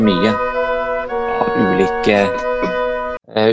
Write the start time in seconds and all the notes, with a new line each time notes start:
0.00 B3 F#4 B4 D#5
0.53 E5
1.07 A#3 C#5 F#5
2.10 B3 B4 D#5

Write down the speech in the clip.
mye av ulike, uh,